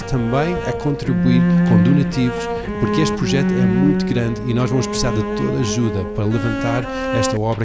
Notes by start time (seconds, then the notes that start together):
0.00 A#3
1.06 F3
2.11 A#3
2.66 G#3
3.18 F#3
4.22 G#3
6.31 C#4
6.83 C4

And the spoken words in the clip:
também a contribuir com donativos, porque este projeto é muito grande e nós vamos precisar de toda ajuda para levantar esta obra